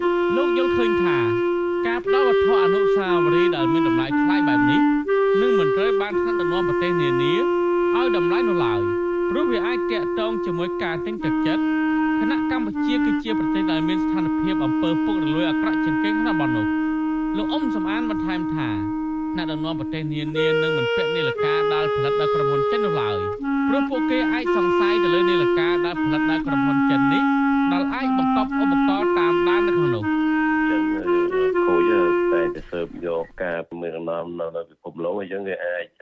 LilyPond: \new Staff \with { instrumentName = "clarinet" } { \time 4/4 \tempo 4 = 59 f'2 g'4 f'8 e'8 | d'4 g'4 f'2~ | f'2. dis'4~ | dis'8 d'8 dis'2.~ |
dis'1 | ais'4 gis'2 cis'8 dis'8 | f'4. dis'8 cis'4. c'8 | cis'8 f'4 dis'4 f'16 fis'16 f'4 | }